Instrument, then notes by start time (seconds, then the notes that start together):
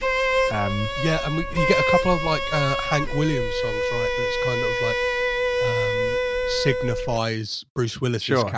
viola
0.01 C5
0.51 C#5
1.55 C5
2.03 C#5
3.06 B4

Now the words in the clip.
um Yeah, and we, you get a couple of like uh, Hank Williams songs, right? That's kind of like um, signifies Bruce Willis's Sure, yeah.